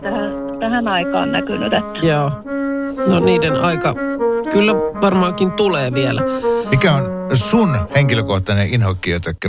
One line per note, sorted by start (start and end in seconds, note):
0.00 0.97 C#3
0.97 1.47 C#4
1.48 2.44 G#3
2.44 2.93 C#4
2.96 3.19 C4
3.19 3.44 A#3
3.47 3.69 C4
3.69 3.93 F4
3.94 4.18 C#4
4.18 4.42 A#3
4.44 4.66 D#4
4.66 4.91 D#3
4.94 5.90 G#3
5.90 6.15 C#4
6.16 6.41 C4
6.41 6.64 A#3
6.64 6.88 G#3
6.88 7.37 F#3
7.38 7.88 G#3
7.89 8.38 C#3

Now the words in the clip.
tähän, tähän aikaan näkynyt. Että. Joo. No niiden aika kyllä varmaankin tulee vielä. Mikä on sun henkilökohtainen inhokkiötökkä